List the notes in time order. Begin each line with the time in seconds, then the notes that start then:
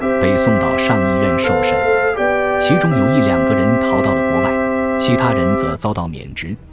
0.00 C4 G4 C5 E5
1.42 B3 A4 F5
1.81 A3
2.14 B3 G4 D5 G5
2.89 C4 C5 E5